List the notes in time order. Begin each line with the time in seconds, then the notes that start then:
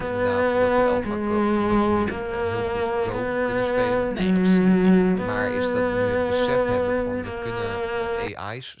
0.00 B3
1.04 G#3
2.10 A#3
3.12 B3
4.18 F#3
5.17 B3
7.24 A#3